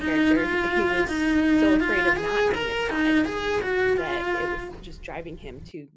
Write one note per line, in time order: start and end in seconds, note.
0.00 0.36 D#4
0.36 1.08 F4
1.08 1.80 D#4
1.80 2.16 F4
2.16 2.52 G#4
2.54 2.89 A#4
2.89 3.25 D#4
3.25 3.61 G#4
3.61 3.97 F#4
3.97 4.69 F4